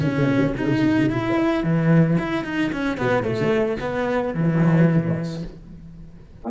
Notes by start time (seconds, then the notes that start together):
0.00 C#4
0.57 D#4
1.09 E4
1.63 E3
2.18 E4
2.44 D#4
2.72 C#4
2.97 B3
3.23 A3
3.80 B3
4.34 E3